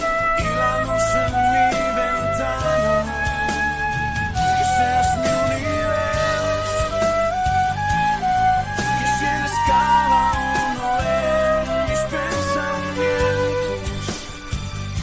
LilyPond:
\new Staff \with { instrumentName = "flute" } { \time 4/4 \tempo 4 = 139 e''4 dis''4 e''4 fis''4 | e''2 dis''4 gis''4~ | gis''2 fis''2 | e''4 dis''2. |
e''4 fis''4 gis''4 fis''4 | gis''2 ais''2 | gis''4 fis''8 e''8 dis''4 e''8 dis''8 | cis''2 b'2 | }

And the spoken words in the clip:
y la luz en mi ventana. Seas mi universo. Que llenes cada uno de mis pensamientos.